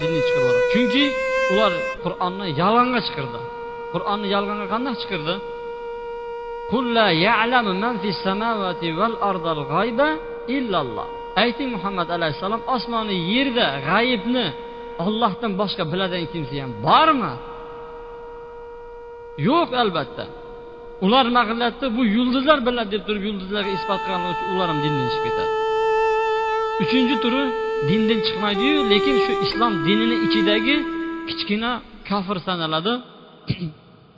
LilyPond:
\new Staff \with { instrumentName = "violin" } { \time 4/4 \tempo 4 = 61 b'4 c''4 ais'2~ | ais'1~ | ais'1~ | ais'1~ |
ais'1~ | ais'1 | a'1~ | a'4 g'4 e'2 | }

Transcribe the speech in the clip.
dindan chiqarib yuboradi chunki ular qur'onni yolg'onga chiqirdi. Qur'onni yolg'onga qanday chiqirdi? Ayting muhammad alayhissalom osmoni yerda g'ayibni ollohdan boshqa biladigan kimsa ham bormi? Yo'q albatta. Ular mag'illatni bu yulduzlar biladi deb turib yulduzlarga isbot qilganligi uchun ular ham dindan chiqib ketadi. Uchinchi turi dindan chiqmaydiyu lekin shu islom dinini ichidagi kichkina kofir sanaladi.